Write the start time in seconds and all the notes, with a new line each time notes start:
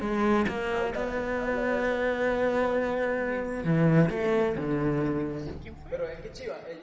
0.00 G#3
0.48 A#3
0.94 B3
3.64 E3
4.10 A3
4.56 D3